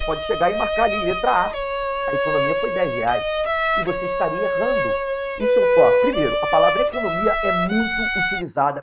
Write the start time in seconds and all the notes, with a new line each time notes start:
0.00 D#5
1.53 C#5
3.08 D#5
3.45 E5
3.86 C#5
5.40 B4
6.13 D5
6.92 E5
7.69 F#5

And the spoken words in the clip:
pode chegar e marcar ali, letra A. A economia foi 10 reais. E você estaria errando. Isso, ó, primeiro, a palavra economia é muito utilizada